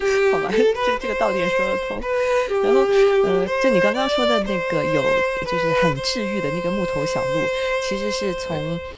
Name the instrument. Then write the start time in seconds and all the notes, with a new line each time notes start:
violin
0.00 G4
0.51 A4
0.74 B4
1.00 C5
2.02 B4
2.48 G4
3.46 C5
3.94 D5
4.46 C5
5.45 B4
5.95 C5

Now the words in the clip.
好吧，这这个道理也说得通。然后，呃，就你刚刚说的那个有，就是很治愈的那个木头小路，其实是从